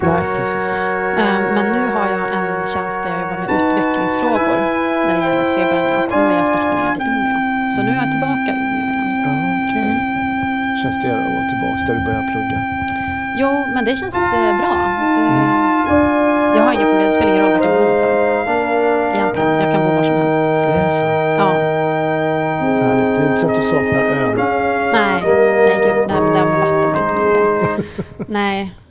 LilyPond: <<
  \new Staff \with { instrumentName = "trumpet" } { \time 4/4 \tempo 4 = 69 cis''1 | a''4 gis''4 g''4 gis''4 | g''1~ | g''1~ |
g''16 a''2 gis''4 g''8.~ | g''16 f''2 g''4.~ g''16~ | g''2. dis''4 | f''4 dis''4 cis''4 c''4 | }
  \new Staff \with { instrumentName = "horn" } { \time 4/4 ais'1 | b'2 c''4 d''4 | c''1~ | c''1~ |
c''2~ c''16 d''4 ais'8.~ | ais'16 c''4 ais'2~ ais'8.~ | ais'2 gis'2~ | gis'4 ais'4 gis'8 g'8 gis'4 | }
  \new Staff \with { instrumentName = "trombone" } { \time 4/4 fis'1~ | fis'4 e'2 f'4 | e'1~ | e'1~ |
e'16 f'2. dis'8.~ | dis'4~ dis'16 d'4 dis'4.~ dis'16~ | dis'1 | cis'4 ais4 dis'2 | }
  \new Staff \with { instrumentName = "tuba" } { \time 4/4 fis1 | dis'4 e'2 d'4 | c'1~ | c'1~ |
c'16 f'4 dis'4 d'4 dis'8.~ | dis'16 gis4 ais4 dis4.~ dis16~ | dis2 c'2 | cis'4 g4 dis4 gis4 | }
>>